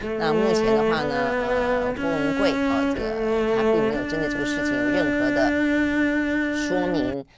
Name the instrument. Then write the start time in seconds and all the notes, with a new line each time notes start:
cello
0.01 A3
0.97 B3
1.97 C#4
2.98 A3
3.93 D4